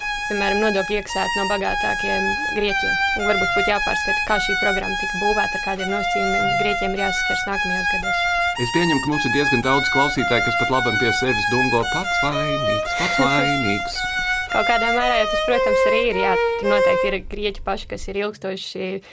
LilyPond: \new Staff \with { instrumentName = "violin" } { \time 4/4 \tempo 4 = 112 gis''2 ais''4 gis''4~ | gis''4 g''4 f''4 gis''4 | fis''4 gis''4.~ gis''16 fis''16 f''4~ | f''4 fis''4 gis''4 f''4 |
ais''4 gis''4 fis''4 f''4 | fis''4 gis''4 fis''8 f''8 dis''4 | f''2 fis''4 f''4 | dis''4 c''4 ais'4 c''4 | }